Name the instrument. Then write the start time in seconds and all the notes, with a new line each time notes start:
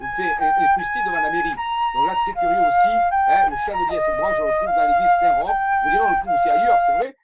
flute
0.00 G#5
0.39 G5
0.77 G#5
1.56 A#5
2.34 F5
3.10 G5
3.50 G#5
3.72 A#5
3.89 D#5
4.66 F5
5.46 G5
6.26 F5